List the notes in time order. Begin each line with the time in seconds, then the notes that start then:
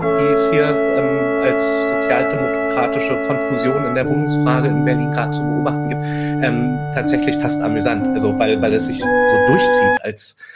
0.00 A3 C#4 A4 E5
3.98 D3 D4 F#5
7.00 D4
7.99 C4
8.99 B3 B4 G#5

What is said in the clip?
die es hier ähm, als sozialdemokratische Konfusion in der Wohnungsfrage in Berlin gerade zu beobachten gibt, ähm, tatsächlich fast amüsant. Also weil, weil es mhm. sich so durchzieht als,